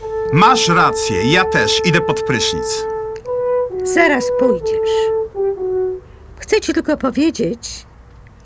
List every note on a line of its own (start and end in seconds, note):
0.00 3.23 A4
3.25 3.70 B4
3.70 4.16 F#4
4.16 4.61 B4
4.61 5.30 A4
5.34 5.56 G4
5.56 6.02 F#4